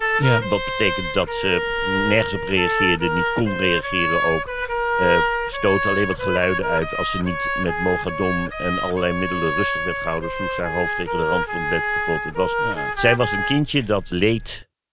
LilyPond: \new Staff \with { instrumentName = "oboe" } { \time 4/4 \tempo 4 = 141 a'8 ais'8 c''2 ais'4~ | ais'2 a'4 ais'4 | c''4 cis''4. b'8 ais'4~ | ais'4 cis''4. b'8 cis''8 ais'8 |
dis''4 cis''4 gis'4 cis''4 | dis''4 cis''2. | c''4 gis'4 ais'4 gis'4~ | gis'4 ais'4 gis'8 g'8 gis'4 | }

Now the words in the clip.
ja. Wat betekent dat ze nergens op reageerde. Niet kon reageren ook. eh stootte alleen wat geluiden uit. Als ze niet met mogadon en allerlei middelen rustig werd gehouden. sloeg ze haar hoofd tegen de rand van het bed kapot. Het was, Ja. zij was een kindje dat leed